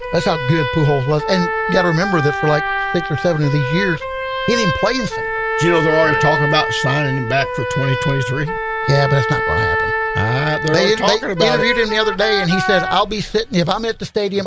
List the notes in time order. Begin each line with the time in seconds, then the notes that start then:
0.00 B4
1.18 A4
1.99 G4
3.41 B4
4.00 C5
5.10 A4
7.38 B4
8.46 A4
11.36 B4
11.87 A4
12.18 G4
12.49 F#4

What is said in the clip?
That's how good Pujols was. And you got to remember that for like six or seven of these years, he didn't play in St. Louis. Do you know they're already talking about signing him back for 2023? Yeah, but that's not going to happen. Uh, they're They, already they talking about it. interviewed him the other day, and he said, "I'll be sitting if I'm at the stadium.